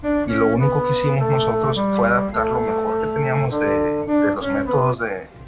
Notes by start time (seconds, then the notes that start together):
0.03 D4
0.27 C#4
0.59 B3
1.19 A3
1.74 G3
2.32 A3
3.49 D3
4.06 D4
4.40 C#4
4.65 B3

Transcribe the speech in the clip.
y lo único que hicimos nosotros fue adaptar lo mejor que teníamos de, de los métodos de,